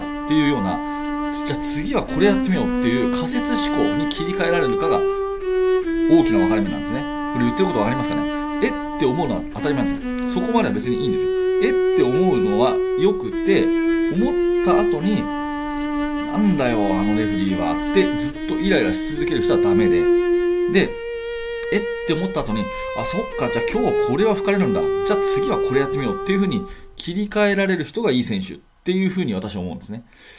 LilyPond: \new Staff \with { instrumentName = "viola" } { \time 4/4 \tempo 4 = 72 d'2~ d'8 c'8 b4 | d'4 g'4. fis'8 e'4 | d'2.~ d'8 cis'8 | b4 fis'2. |
e'4 f'4 d'2 | dis'4 d'4 dis'4 f'4~ | f'4 ais'2 c''4 | ais'8 gis'8 g'2. | }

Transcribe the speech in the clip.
っていうような、じゃあ次はこれやってみようっていう仮説思考に切り替えられるかが大きな分かれ目なんですね。これ言ってること分かりますかね？えって思うのは当たり前なんですよ。そこまでは別にいいんですよ。えって思うのはよくて、思った後に、なんだよ、あのレフリーはってずっとイライラし続ける人はダメで、で、えって思った後に、あ、そっか、じゃあ今日はこれは吹かれるんだ。じゃあ次はこれやってみようっていう風に切り替えられる人がいい選手っていう風に私は思うんですね。